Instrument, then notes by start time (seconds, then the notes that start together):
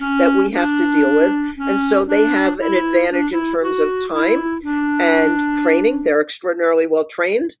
clarinet
0.00 C#4
0.52 D4
1.56 C#4
2.05 D4
2.58 E4
3.08 D4
3.30 E4
3.60 F#4
4.10 E4
4.61 D4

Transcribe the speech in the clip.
that we have to deal with. And so they have an advantage in terms of time and training. They're extraordinarily well trained.